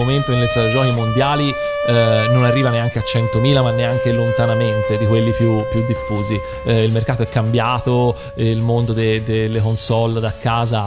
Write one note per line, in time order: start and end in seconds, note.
0.00 0.96 D#5
0.98 2.95 D5
2.98 6.90 C5
6.90 10.78 C#5